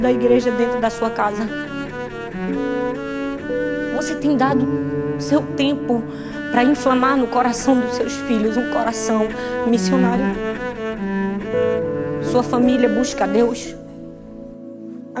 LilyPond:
\new Staff \with { instrumentName = "cello" } { \time 4/4 \tempo 4 = 142 b,4 b4 ais4 gis8 d'8 | cis'8 b8 ais8 fis8 b4 cis'4 | d'2 d2~ | d2. d'4 |
b4 ais4 b4 cis'4 | d'4 a4 b4 fis4 | g8 a8 b8 a8 g4 a4 | d2 d'4 cis'4 | }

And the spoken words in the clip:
da igreja dentro da sua casa? Você tem dado seu tempo para inflamar no coração dos seus filhos um coração missionário? Sua família busca a Deus? A